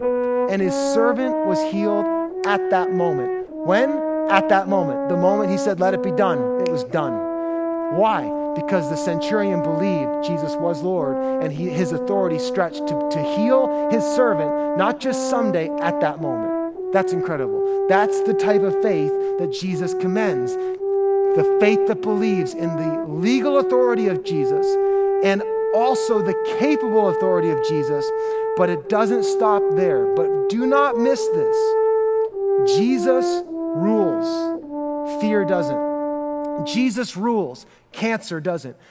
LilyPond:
\new Staff \with { instrumentName = "horn" } { \time 4/4 \tempo 4 = 52 b8 cis'8 dis'8 e'8 fis'4 dis'4 | cis'4 b4 e'4 d'4~ | d'4. c'8 b4 d'4~ | d'4 c'8 d'8 e'8 fis'8 g'4~ |
g'4 fis'4 g'4 fis'8 e'8 | fis'4 g'4 a'2~ | a'4 g'4. a'16 ais'16 a'4 | g'8 f'8 e'4 d'2 | }